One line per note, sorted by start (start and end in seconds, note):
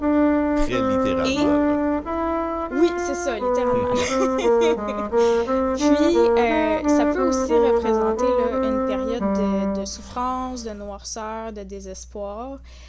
0.00 0.68 D4
0.71 1.33 C4
1.33 2.01 D4
2.05 2.70 E4
2.70 3.38 F4
3.38 4.06 B3
4.07 4.41 C4
4.41 4.75 A#3
4.75 5.10 G#3
5.10 5.45 A#3
5.45 5.78 C4
5.78 6.12 D4
6.13 6.47 A#3
6.48 6.82 D#4
6.82 7.16 D4
7.16 7.48 C4
7.48 7.81 A#3
7.81 8.15 A3
8.15 8.49 B3
8.49 9.17 C4
9.19 9.87 G3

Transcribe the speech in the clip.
Très littéralement, là. Oui, c'est ça, littéralement. Puis, euh, ça peut aussi représenter là, une période de, souffrance, de noirceur, de désespoir.